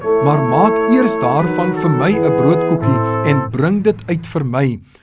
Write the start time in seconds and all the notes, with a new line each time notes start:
0.00 A3 E4 C#5
1.38 D#3 F#3 F#4 B4
1.76 A4
2.08 E3 B3 E4 G#4
2.81 A2 C4 A4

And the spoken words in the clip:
maar maak eers daarvan vir my 'n broodkoekie en bring dit uit vir my.